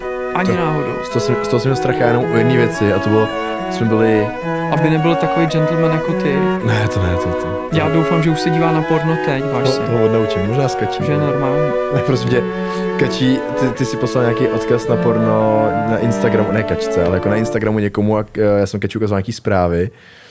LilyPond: <<
  \new Staff \with { instrumentName = "flute" } { \time 4/4 \tempo 4 = 109 dis''2 e''4 fis''4 | gis''2 fis''2 | gis''4 fis''4 dis''4 cis''4 | b'2 e''4 fis''4 |
gis''4 e''2 fis''4 | d''2 cis''2 | b'4 cis''2 d''4 | f''4 e''2 d''4 | }
  \new Staff \with { instrumentName = "violin" } { \time 4/4 b'2.~ b'8 a'8 | gis'4 cis''2 b'4~ | b'4 cis''4 b'4. ais'8 | fis'2 cis''4 b'4~ |
b'4 cis''2. | b'2 a'2~ | a'8 gis'8 a'2.~ | a'4 ais'4 a'2 | }
  \new Staff \with { instrumentName = "horn" } { \time 4/4 fis'2 gis'4 fis'4 | e'2. dis'4 | e'8 dis'8 cis'4 dis'8 e'8 fis'4 | dis'2 gis'4 fis'4 |
e'8 fis'8 gis'4 a'8 gis'8 fis'4~ | fis'2.~ fis'8 e'8 | d'4 e'2 a4 | d'2~ d'8 cis'8 f'4 | }
  \new Staff \with { instrumentName = "cello" } { \time 4/4 b2 gis4 dis4 | e4 cis'4 a8 fis8 b4 | e4 ais4 b4 fis4 | b2 cis'4 dis'4 |
e'8 dis'8 cis'4 a4 ais4 | b2 fis2 | b4 a2 f8 e8 | d4 g4 a4 d4 | }
>>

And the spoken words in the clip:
Ani To- náhodou. Z toho, jsem, z toho jsem měl strach jenom u jedné věci a to bylo, jsme byli, Aby nebyl takový gentleman jako ty. ne, to ne, to, to, to Já doufám, že už se dívá na porno teď, váš to, syn. toho odnaučím, možná skačí. Že je normální. Ne, prosím tě, Kačí, ty, ty si poslal nějaký odkaz na porno na Instagramu, ne Kačce, ale jako na Instagramu někomu a k- já jsem Kači ukazoval nějaký zprávy